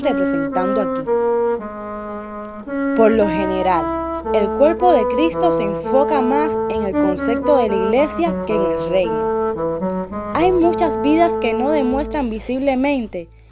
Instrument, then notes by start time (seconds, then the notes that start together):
bassoon
0.00 C#4
0.50 C4
1.05 A#3
1.58 G#3
2.65 C#4
3.19 D#4
3.70 E4
4.23 A3
4.78 B3
5.30 E3
5.82 A3
6.91 D4
7.16 C#4
7.41 B3
7.67 A3
7.95 G#3
8.25 F#3
8.47 E3
9.02 A3
9.54 E3
9.79 F#3
10.11 G#3
10.36 E3
10.60 A3